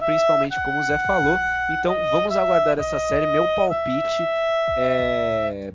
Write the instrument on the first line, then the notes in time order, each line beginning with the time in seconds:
clarinet
0.00 E5
0.49 F#5
1.86 D#5
2.28 E5
2.77 D#5
3.68 E5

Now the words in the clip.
principalmente como o Zé falou. Então vamos aguardar essa série. Meu palpite é